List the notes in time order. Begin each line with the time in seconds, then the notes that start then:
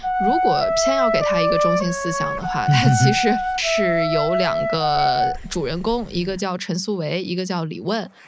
0.00 F#5
0.60 E5
1.20 D5
1.79 C#5
2.41 F#5
3.62 E5
4.77 F#5